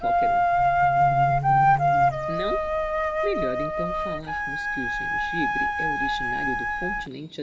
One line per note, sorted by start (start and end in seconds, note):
0.00 1.41 F5
1.42 1.77 G5
1.78 2.10 F5
2.10 4.22 D#5
4.26 7.07 G#5